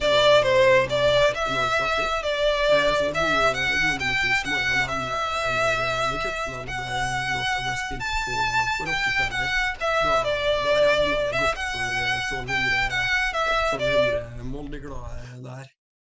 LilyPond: \new Staff \with { instrumentName = "violin" } { \time 4/4 \tempo 4 = 135 d''4 c''4 d''4 e''4~ | e''4 d''2 e''4 | fis''4 g''4 fis''4 e''4~ | e''2. fis''4~ |
fis''2 a''2 | g''4 fis''4 e''4 d''4~ | d''4. e''8 fis''2 | g''4 fis''4 e''4 d''4 | }